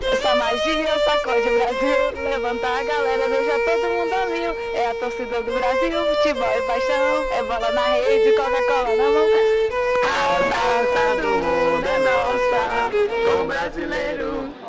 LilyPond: \new Staff \with { instrumentName = "violin" } { \time 4/4 \tempo 4 = 142 c''8 d''8 dis''4 d''4 ais'4 | c''4 ais'2.~ | ais'1~ | ais'4 c''4 d''4 c''4~ |
c''2 d''4 a'4 | b'4 a'2 b'4 | cis''4 b'4. ais'8 b'4 | c''4 b'4 ais'8 gis'8 ais'4 | }